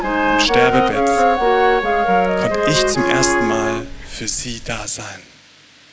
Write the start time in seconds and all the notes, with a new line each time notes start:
0.00 G#3 D#4 C5 G#5
0.46 A#3 A#4 C#5 F#5
0.70 C4 D#5
0.91 C#4 G#4 C#5 F5
1.16 C4
1.35 A#3 F#4 F#5
1.82 G#3 G#4 F5
2.03 F#3 A#4
2.27 D#5
2.49 G#3 G#4 C5
2.72 F#4
2.93 C#3 F4 G#4 C#5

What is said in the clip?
am Sterbebett konnte ich zum ersten Mal für sie da sein.